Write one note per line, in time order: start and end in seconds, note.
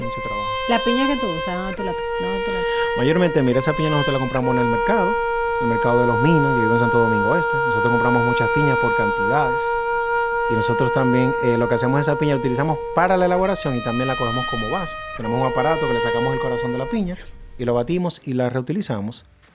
0.00 1.76 C5
1.77 3.51 A#4
3.51 4.39 C5
4.41 13.43 A#4
13.43 15.20 D#5
15.22 16.99 A#4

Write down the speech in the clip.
Mucho trabajo. La piña que tú usas, ¿dónde tú la, dónde tú la Mayormente, mira, esa piña nosotros la compramos en el mercado, el mercado de los Minas. Yo vivo en Santo Domingo Este. Nosotros compramos muchas piñas por cantidades. Y nosotros también eh, lo que hacemos es esa piña la utilizamos para la elaboración y también la cogemos como vaso. Tenemos un aparato que le sacamos el corazón de la piña y lo batimos y la reutilizamos.